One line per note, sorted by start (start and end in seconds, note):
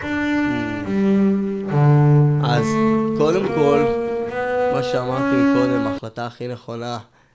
0.02 0.85 D4
0.85 1.70 G3
1.71 2.56 D3
2.56 3.41 A3
3.47 4.29 A#3
4.29 5.12 B3
5.12 5.98 C#4